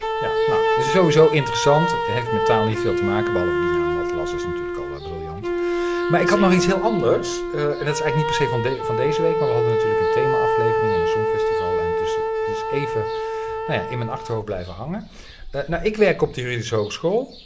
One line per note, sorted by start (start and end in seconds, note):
0.01 1.36 A4
1.36 2.25 A#4
2.25 2.70 A4
2.73 4.98 F4
4.98 5.41 G4
5.41 7.87 F4
7.87 8.77 A#4
8.77 14.41 A4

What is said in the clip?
Ja, nou, is sowieso interessant. Het heeft met taal niet veel te maken, behalve die naam Matlas is natuurlijk al eh, briljant. Maar ik had nog iets heel anders. eh, en dat is eigenlijk niet per se van, de- van deze week, maar we hadden natuurlijk een thema-aflevering en een songfestival. En dus, het is even nou ja, in mijn achterhoofd blijven hangen. Eh, nou, ik werk op de juridische hogeschool.